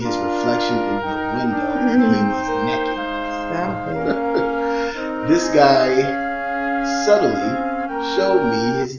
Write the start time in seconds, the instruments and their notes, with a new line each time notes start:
0.00 bassoon D4, clarinet F4, oboe A#4, flute F5
1.01 bassoon D#4, clarinet D#4, flute G5
1.49 bassoon D4
1.95 bassoon C4, oboe C5
2.46 bassoon A#3
2.95 bassoon G#3, flute F5
3.93 bassoon A#3, clarinet C#4, oboe A#4
4.93 bassoon C4, clarinet D#4, flute D#5
5.42 oboe G#4
5.90 bassoon C#4, clarinet C#4, flute F5
7.38 bassoon C4
7.87 bassoon A#3, oboe A#4, flute G5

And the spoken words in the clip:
his reflection in the window and he mm-hmm. was naked. Stop it. This guy subtly showed me his